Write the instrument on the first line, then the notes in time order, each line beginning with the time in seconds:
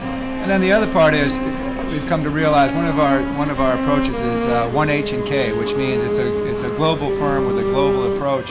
viola
0.01 C4
2.36 C#4
3.54 C4
4.12 A#3
4.69 G#3
7.05 G3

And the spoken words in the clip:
And then the other part is we've come to realize one of our one of our approaches is uh, one H and K, which means it's a it's a global firm with a global approach.